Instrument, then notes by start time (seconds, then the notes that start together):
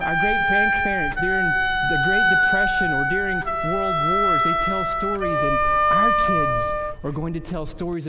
oboe
0.00 G5
1.15 F#5
3.45 E5
5.20 D5